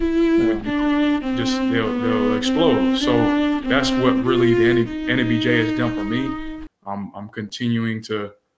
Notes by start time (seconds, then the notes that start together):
0.00 E4
0.65 D4
1.21 C4
1.83 B3
2.42 C4
3.00 D4
3.63 C4
4.25 F4
4.86 D#4